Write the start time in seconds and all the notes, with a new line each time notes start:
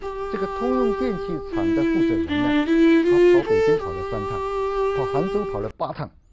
0.02 G4
1.52 E4
2.28 D4
2.67 E4
3.04 F4
3.46 A4
3.79 G4